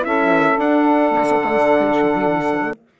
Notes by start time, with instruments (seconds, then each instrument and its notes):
0.00 bassoon C#4, horn E4, trumpet E5
0.06 saxophone A4
0.58 horn D4, bassoon D4, trumpet F#5
1.14 bassoon D3